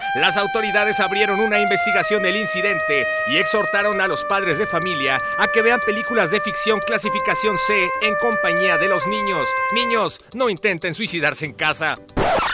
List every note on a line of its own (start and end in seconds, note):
0.00 1.50 G5
1.52 2.02 F5
2.02 4.02 D#5
4.02 7.02 D5
7.03 8.02 C5
8.02 9.00 D5
9.00 10.00 C5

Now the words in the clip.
Las autoridades abrieron una investigación del incidente y exhortaron a los padres de familia a que vean películas de ficción clasificación C en compañía de los niños. Niños, no intenten suicidarse en casa.